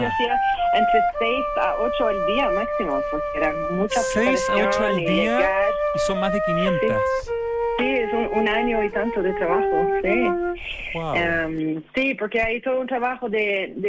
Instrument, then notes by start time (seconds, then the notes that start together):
flute
0.00 A5
0.28 G5
0.56 F5
1.13 D5
3.89 C5
5.03 D5
6.14 D#5
6.65 C5
7.26 A#4
7.79 G#4
8.92 A#4
9.17 G#4
9.47 G4
10.03 F4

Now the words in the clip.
yo hacía entre 6 a 8 al día máximo, porque eran muchas 6 a 8 al día y son más de 500. Sí, es un, año y tanto de trabajo, sí. Em, sí, porque hay todo un trabajo de,